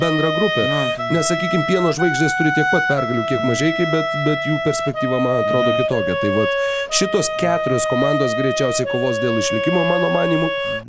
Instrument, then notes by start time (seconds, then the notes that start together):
clarinet
0.00 D#5
0.97 E5
1.97 F#5
2.95 E5
4.93 D#5
5.90 C#5
6.89 D#5
8.84 C#5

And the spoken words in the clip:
bendrą grupę. Nu, tai... Nes, sakykime, pieno žvaigždės turi tiek pat pergalių, kiek mm. mažiekiai, bet, bet jų perspektyva man atrodo mm. kitokia. Tai vad, šitos keturios komandos greičiausiai kovos dėl išlikimo, mano manimu. Mm.